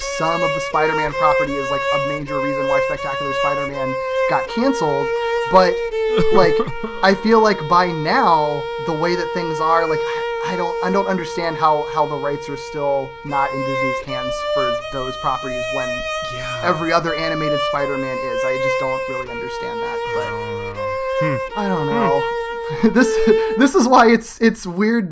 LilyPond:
\new Staff \with { instrumentName = "violin" } { \time 4/4 \tempo 4 = 81 cis''4 ais'8 c''8 cis''4 c''4 | cis''4 c''4 ais'2 | a'4 ais'2.~ | ais'1~ |
ais'2 c''4 d''4 | dis''2. d''4 | c''2 ais'2 | c''4 ais'2 a'4 | }